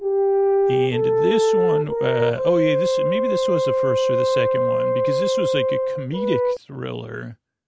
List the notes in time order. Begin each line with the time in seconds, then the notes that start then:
0.00 G4
0.91 A4
1.88 A#4
2.35 C5
6.12 B4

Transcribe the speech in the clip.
And this one, uh, oh yeah, this maybe this was the first or the second one because this was like a comedic thriller,